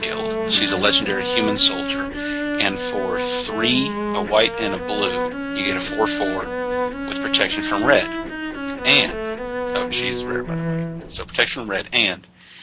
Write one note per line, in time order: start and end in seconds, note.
0.00 0.54 A3
0.55 0.81 D4
0.81 1.04 C#4
1.04 1.57 B3
1.57 2.10 C#4
2.14 2.65 D4
2.65 3.45 B3
3.46 3.72 A3
3.72 4.25 G#3
4.30 4.78 A#3
4.78 5.32 B3
5.32 5.85 C#4
5.87 6.40 D4
6.43 6.92 B3
6.92 7.45 C#4
7.50 7.99 D#4
7.99 8.26 E4
8.29 8.54 D#4
8.54 8.78 C#4
8.78 9.05 B3
9.11 9.37 A3
9.37 9.91 B3
9.91 10.44 B2
10.46 10.99 E3